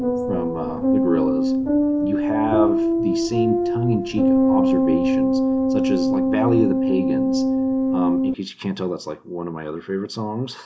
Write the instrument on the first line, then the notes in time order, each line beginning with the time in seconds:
tuba
0.00 B3
0.81 C4
1.65 D4
2.51 E4
3.32 F4
4.17 C4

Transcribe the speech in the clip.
from uh, the Gorillaz, you have the same tongue-in-cheek observations, such as like Valley of the Pagans, um, in case you can't tell, that's like one of my other favorite songs.